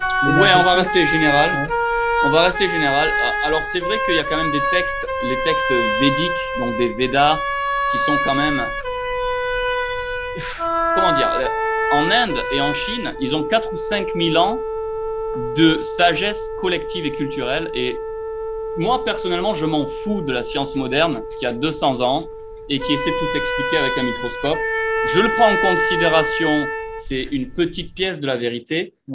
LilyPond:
\new Staff \with { instrumentName = "oboe" } { \time 4/4 \tempo 4 = 71 fis'4 gis'4 ais'4 gis'4~ | gis'8 c''8 cis''4 c''2~ | c''8 cis''2 b'4.~ | b'8 e'4 a'4 b'4 a'8~ |
a'1~ | a'1~ | a'2. b'4~ | b'4 a'2. | }